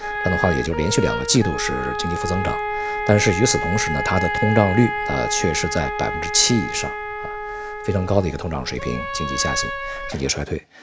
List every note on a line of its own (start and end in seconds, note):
0.00 0.67 G#4
0.71 1.38 A#4
1.39 8.78 G#4
8.78 10.12 C#5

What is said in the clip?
这样的话，也就连续两个季度是经济负增长。但是与此同时呢，它的通胀率啊却是在百分之七以上啊，非常高的一个通胀水平，经济下行，经济衰退。